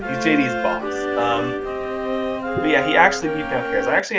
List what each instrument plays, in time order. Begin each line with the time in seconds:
0.00 double bass A3, cello F4, clarinet C5 F5
0.80 double bass B3, cello D4, clarinet G4 D5
1.62 double bass C4, cello C4, clarinet D#5
2.41 clarinet G#4 F5
3.20 double bass A#3, cello C#4, clarinet A#4 G5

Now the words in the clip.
he's JD's boss. Um, but yeah, he actually deep down cares. I actually